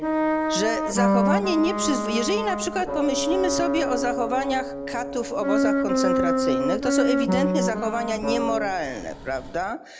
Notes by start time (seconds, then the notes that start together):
0.00 D#4
0.94 G3
1.42 G#3
2.85 C#3
5.39 C#4
5.86 C4
6.80 C#4
7.26 F#3
7.72 G#3
8.21 C#3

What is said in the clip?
Że zachowanie nieprzyzwoite, jeżeli na przykład pomyślimy sobie o zachowaniach katów w obozach koncentracyjnych, to są ewidentnie zachowania niemoralne, prawda?